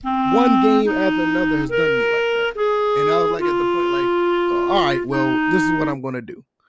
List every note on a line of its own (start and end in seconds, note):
0.03 0.84 C4
0.84 1.68 D#4
1.69 2.53 A#4
2.55 3.38 G#4
3.38 5.07 F4
5.08 5.93 D#4